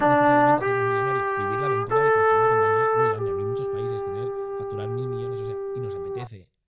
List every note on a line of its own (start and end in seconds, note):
0.00 0.60 D4
0.60 1.87 G4
1.90 3.16 A4
3.16 6.27 G4